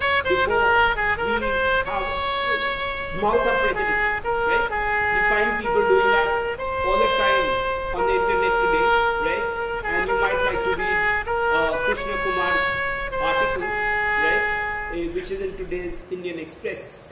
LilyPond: \new Staff \with { instrumentName = "oboe" } { \time 4/4 \tempo 4 = 128 cis''8 c''8 ais'4 gis'8 ais'8 c''4 | cis''2. c''4 | gis'4 ais'4 gis'2 | ais'2 c''2~ |
c''4 ais'2.~ | ais'4 gis'8 ais'8 b'8 ais'8 gis'4 | ais'4 b'8 cis''2~ cis''8 | c''4 gis'2. | }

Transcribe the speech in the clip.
before we have mouth up prejudices, right? You find people doing that all the time on the internet today, right? And you might like to read uh, Krishna Kumar's article, right? Uh, which is in today's Indian Express.